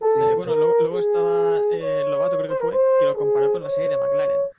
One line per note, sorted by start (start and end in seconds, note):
0.01 0.46 A4
0.46 0.90 A#4
0.90 1.80 G#4
1.80 2.47 C#5
2.49 2.60 C5
2.60 2.71 A#4
2.71 3.14 C5
3.14 3.59 G#4
3.60 4.51 C#5